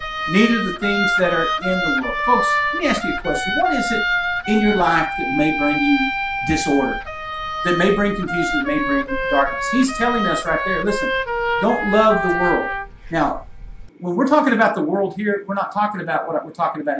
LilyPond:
\new Staff \with { instrumentName = "oboe" } { \time 4/4 \tempo 4 = 149 dis''2 f''4 dis''4 | f''4 d''2 dis''8 f''8 | fis''4 f''2 fis''4 | g''1~ |
g''4. dis''2~ dis''8~ | dis''8 f''4 cis''4 c''4 cis''8~ | cis''8 dis''4. cis''4 c''4 | ais'4 gis'4 g'2 | }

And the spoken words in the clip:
neither the things that are in the world. Folks, let me ask you a question. What is it in your life that may bring you disorder, that may bring confusion, that may bring darkness? He's telling us right there listen, don't love the world. Now, when we're talking about the world here, we're not talking about what we're talking about